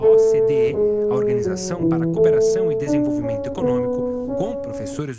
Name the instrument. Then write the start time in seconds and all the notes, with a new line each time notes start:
tuba
0.01 A3
0.72 G#3
1.43 F#3
1.80 E3
2.15 A3
2.86 D4
3.21 C#4
3.60 B3
4.27 C#4